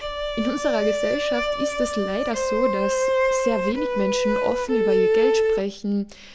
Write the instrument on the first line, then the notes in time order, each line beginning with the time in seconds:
violin
0.00 D5
2.33 C5
3.75 B4
4.67 A4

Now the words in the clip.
in unserer Gesellschaft ist es leider so, dass sehr wenig Menschen offen über ihr Geld sprechen